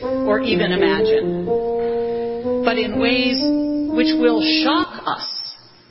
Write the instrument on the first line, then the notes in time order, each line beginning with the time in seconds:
tuba
0.02 C4
0.50 F3
0.74 G3
0.96 A3
1.21 F3
1.46 A#3
2.43 B3
2.93 C4
3.39 D4
3.88 D#4